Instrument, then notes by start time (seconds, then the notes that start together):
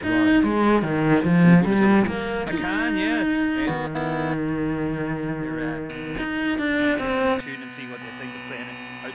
cello
0.03 D#4
0.43 G#3
0.82 D#3
1.23 F3
1.65 G3
2.06 A#3
2.48 D#4
3.68 D#3
6.17 D#4
6.58 D4
6.98 C4